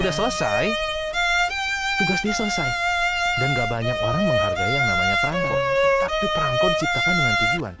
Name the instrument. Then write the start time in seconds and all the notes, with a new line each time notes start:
violin
0.00 D#5
1.13 F5
1.49 G5
2.25 F5
3.81 D#5
4.55 F5
5.32 C#5
6.08 D#5
6.81 F5